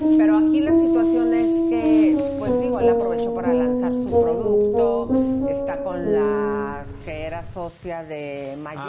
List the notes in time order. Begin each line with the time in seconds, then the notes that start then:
0.00 D#4
0.67 E4
1.80 D#4
2.13 C#4
2.46 B3
2.79 A#3
3.44 B3
4.12 A#3
4.42 G#3
4.73 A#3
5.08 C4
5.40 C#4
6.04 G#3